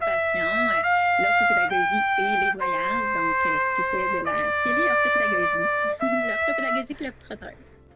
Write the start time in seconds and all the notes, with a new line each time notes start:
0.00 E5
0.83 F5
1.69 G5
2.60 C5
4.25 D5
5.99 E5